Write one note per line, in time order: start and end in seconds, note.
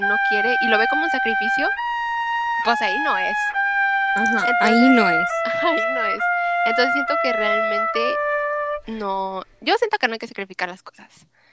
0.00 1.76 G5
1.76 2.64 A#5
2.64 3.53 G#5
3.53 4.41 G5
4.41 5.29 F5
5.29 6.18 E5
6.18 7.07 F5
7.07 7.93 E5
7.93 8.82 D5